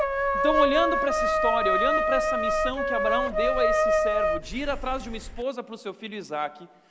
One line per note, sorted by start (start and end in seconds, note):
0.00 1.07 C#5
1.07 2.72 D#5
2.75 3.30 C#5
3.32 4.42 D#5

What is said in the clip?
Então, olhando para essa história, olhando para essa missão que Abraão deu a esse servo de ir atrás de uma esposa para o seu filho Isaque,